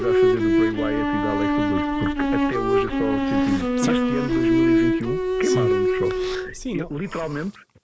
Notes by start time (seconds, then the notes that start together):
0.00 F#4
0.38 E4
0.75 D4
2.16 C#4
2.52 G4
2.89 C#4
3.60 B3
4.28 E4
5.04 F#4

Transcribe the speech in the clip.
vai fazer do Bray Wyatt e da Alexa Bliss, porque até hoje é só senti Este ano 2021 queimaram no show. Sim, literalmente,